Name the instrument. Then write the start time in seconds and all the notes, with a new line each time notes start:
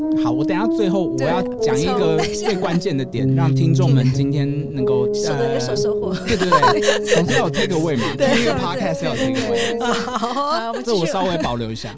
tuba
0.00 D#4
0.61 E4
1.27 B3
1.58 A3
1.89 G#3
2.52 F#3
3.16 C3
4.11 C#3
4.77 G#3
5.36 A#3
5.70 G#3
6.02 F#3
6.61 G#3
7.25 C#3
8.80 C#4
9.18 C4
9.46 A#3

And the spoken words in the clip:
好，我等下最后我要讲一个最关键的点，让听众们今天能够呃有所收获。对对对，总之要有 take away 嘛，听一个 podcast 要有 take away。好，这我稍微保留一下。